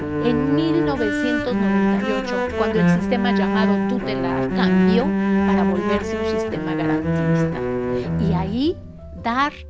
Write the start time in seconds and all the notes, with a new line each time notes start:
0.00 D3
0.96 D4
1.50 G3
2.00 C4
2.25 B3
2.50 A3
2.75 F3
2.98 G3
4.01 C3
4.49 F#3
5.02 G3
5.75 G#3
6.01 A3
6.54 D#3
7.03 E3
7.52 B2
8.05 E2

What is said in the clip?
en 1998, cuando el sistema llamado tutelar cambió para volverse un sistema garantista. Y ahí dar